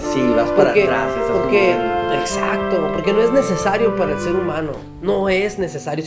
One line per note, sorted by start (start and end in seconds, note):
0.00 0.75 D4
0.00 0.77 F4
0.00 0.39 A4
0.00 0.77 D5
0.39 0.77 B4
0.75 1.13 C4
0.75 1.50 G4
0.75 3.82 C5
0.75 1.53 E5
1.16 1.51 A#3
1.50 2.27 A3
1.50 2.26 F4
1.50 2.28 F5
2.28 3.01 G3
2.28 3.00 G4
2.28 3.03 E5
3.00 3.77 F3
3.00 3.76 A4
3.00 4.55 D5
3.77 4.53 G3
3.77 4.16 G4
3.77 4.58 B4
4.16 4.54 F4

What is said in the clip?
Sí, vas para atrás, estás porque, Exacto, porque no es necesario para el ser humano. No es necesario.